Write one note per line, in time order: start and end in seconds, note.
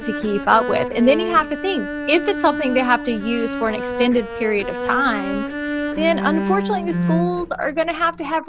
0.00 0.23 D4
0.25 0.47 C#4
0.47 0.91 B3
0.91 1.37 A3
1.37 3.20 D4
3.20 3.66 C#4
3.66 4.12 B3
4.13 4.59 A#3
4.61 5.05 B3
5.05 5.50 C#4
5.50 5.95 D4
5.95 6.87 G3
6.91 7.36 F3